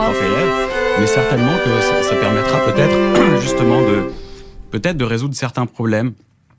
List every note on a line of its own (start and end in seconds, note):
0.00 0.70 C4
0.00 0.68 G4
0.00 1.36 C5
0.00 0.68 E5
0.69 1.03 B3
0.69 1.38 A4
0.69 1.36 F#5
1.03 1.37 A3
1.36 2.06 B3
1.36 2.74 G4
1.36 2.38 D5
1.36 2.04 G5
2.06 2.72 C4
2.06 2.74 E5
2.42 3.10 C5
2.72 3.40 G3
2.72 3.42 F4
2.72 3.42 D5
3.10 3.44 B4
3.42 4.11 C3
3.42 4.12 E4
3.42 4.14 G4
3.42 4.12 C5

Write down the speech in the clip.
prof-élève, mais certainement que ça, ça permettra peut-être justement de peut-être de résoudre certains problèmes